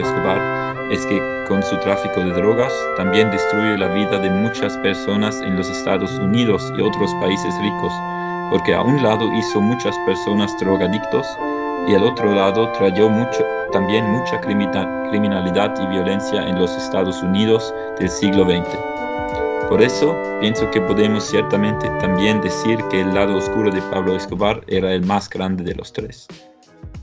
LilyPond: <<
  \new Staff \with { instrumentName = "trumpet" } { \time 4/4 \tempo 4 = 79 c''4 e''4 g''4 e''4 | f''4 g''4 e''2~ | e''4 a''2.~ | a''8 g''8 a''2. |
g''2 a''4 g''4~ | g''1 | fis''2 e''2 | d''2 b'2 | }
  \new Staff \with { instrumentName = "horn" } { \time 4/4 g'4 c''4 d''4 c''4~ | c''4 d''4 c''2~ | c''1~ | c''2 e''4 a'4 |
d''4 c''2.~ | c''2. a'4~ | a'4 b'2 a'8 g'8 | fis'4 a'4 g'2 | }
  \new Staff \with { instrumentName = "trombone" } { \time 4/4 e'4 g'2. | a'4 g'2.~ | g'4 f'2.~ | f'2 e'4 f'4~ |
f'4 e'4 f'4 e'4~ | e'1 | d'2. cis'4 | d'1 | }
  \new Staff \with { instrumentName = "tuba" } { \time 4/4 c4 c'4 b4 c'8 ais8 | a4 b4 c'2 | c4 f2. | f'4. e'8 d'8 cis'8 d'8 c'8 |
ais4. a8 g8 f8 c'4~ | c'2. cis'4 | d'8 cis'8 b8 a8 g4 a4 | d4 fis4 g2 | }
>>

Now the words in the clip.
Escobar es que con su tráfico de drogas también destruye la vida de muchas personas en los Estados Unidos y otros países ricos, porque a un lado hizo muchas personas drogadictos y al otro lado trayó mucho, también mucha crimina- criminalidad y violencia en los Estados Unidos del siglo XX. Por eso pienso que podemos ciertamente también decir que el lado oscuro de Pablo Escobar era el más grande de los tres.